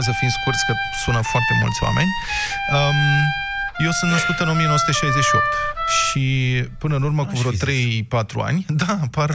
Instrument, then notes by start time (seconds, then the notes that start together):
oboe
0.00 G5
1.24 A5
1.66 A#5
2.28 G#5
2.49 G5
3.74 F5
4.53 E5
4.93 D5
5.75 E5